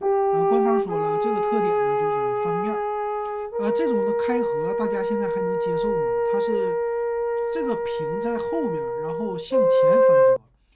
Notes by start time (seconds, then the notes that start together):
0.01 G4
0.88 G#4
3.51 A#4
9.51 C5